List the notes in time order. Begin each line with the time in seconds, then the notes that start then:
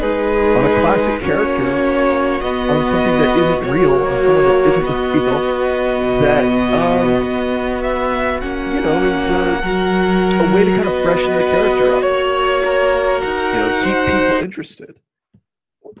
0.00 G#3 D#4 G#4 B4
1.21 A#3 C#4 F#4 C#5
2.41 B3 D#5
3.62 F#3 A#3 C#5
4.80 B3 D#5
6.02 B2
7.22 B3
7.82 E5
8.40 A#3 C#4 F#5
9.61 F#3 F#4 A#4
10.82 B3 B4 D#5
12.02 A#3 C#5
12.64 A#4
13.21 D#4 F#5
13.83 C5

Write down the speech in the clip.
on a classic character on something that isn't real on someone that isn't real that um you know is a, a way to kind of freshen the character up. You know keep people interested.